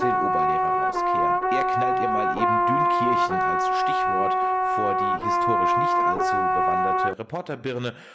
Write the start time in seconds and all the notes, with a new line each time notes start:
0.00 F#4
0.94 F4
1.42 F#4
2.38 F4
3.29 F#4
5.20 F4
6.18 F#4